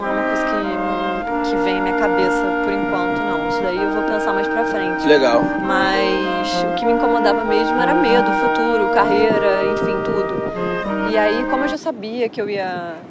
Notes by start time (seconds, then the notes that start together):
0.00 C4 D#4 G4 D#5
0.61 G#3 C5 F5
1.25 A#3 D4 A#4
3.73 D#3 D#4 G5
4.98 D#4
5.27 D4
5.62 C4 C5
5.92 A#3
6.18 G#3 F5
6.52 F3
6.80 A#3 D4 A#4
7.44 D#3 D#4 G5
7.76 F3
8.06 G3
8.38 D#3
8.66 A#3 F5
8.98 D4
9.29 D#3 G4 D#5
10.51 F3 G#4 C5
10.82 G3 D#4 A#4
11.11 G#3 G#4 C5
11.46 G4